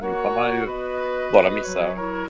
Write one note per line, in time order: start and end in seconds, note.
0.00 0.64 A#3
0.00 1.96 F#4
0.00 0.66 C#5
0.00 0.66 F#5
0.64 1.62 B3
0.64 1.96 B4
0.64 1.62 D#5
1.62 2.28 F#3
1.62 2.28 C#5
1.96 2.28 E4
1.96 2.28 A#4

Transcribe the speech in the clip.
nu kommer han ju bara missa